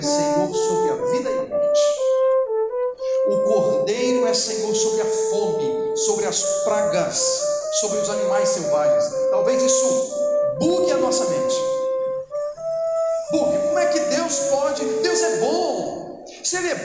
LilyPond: \new Staff \with { instrumentName = "horn" } { \time 4/4 \tempo 4 = 122 d'4 a'4 b'8 c''8 d''4 | c''4 a'8 b'8 c''2 | b'4 a'2.~ | a'4 d''4. c''8 d''8 dis''8 |
d''8 c''4 d''4 c''4.~ | c''8 d''4 c''2~ c''8~ | c''4 d''8 e''4. d''4~ | d''4 cis''4 a'2 | }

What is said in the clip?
Senhor sobre a vida e a morte. O Cordeiro é Senhor sobre a fome, sobre as pragas, sobre os animais selvagens. Talvez isso bugue a nossa mente. Bugue. Como é que Deus pode? Deus é bom. Se Ele é